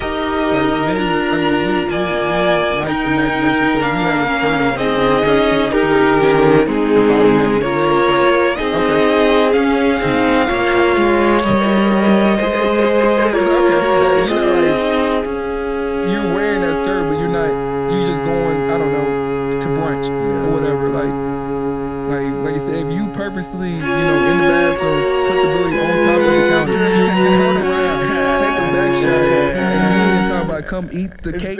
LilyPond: <<
  \new Staff \with { instrumentName = "violin" } { \time 4/4 \tempo 4 = 63 dis''4 ais''4 gis''4 g''4 | f''4 dis''4 ais'4 gis'4 | cis''4 dis''4 f''2 | dis''2 cis''4 dis''4 |
f''1~ | f''1~ | f''4 gis''4 ais''4 gis''8 fis''8 | ais''4 gis''2 fis''4 | }
  \new Staff \with { instrumentName = "violin" } { \time 4/4 ais'2 d''4 ais'4~ | ais'4 gis'4 g'4 dis'4 | ais'4 gis'2 cis''4~ | cis''4 c''4 ais'4 gis'4~ |
gis'1~ | gis'1~ | gis'4 cis''2 b'4 | a'8 b'8 cis''4. b'8 ais'4 | }
  \new Staff \with { instrumentName = "viola" } { \time 4/4 g'4 f'2 dis'4 | d'8 cis'8 dis'4. cis'8 c'4 | f'4 dis'4 cis'8 dis'8 f'4 | ais'4 gis'4 f'8 fis'8 f'8 dis'8 |
cis'1~ | cis'1~ | cis'4 f'4 fis'4 f'4 | fis'2 f'4 cis'4 | }
  \new Staff \with { instrumentName = "cello" } { \time 4/4 dis'4 d'4 ais4 dis'4 | ais4 c'8 cis'8 dis'8 dis8 gis4 | ais4 c'4 cis'8 c'8 ais8 gis8 | g4 gis4 ais4 c'4 |
cis'2 cis2~ | cis1~ | cis4 cis'4 ais4 gis4 | fis4 cis'4 cis4 fis4 | }
>>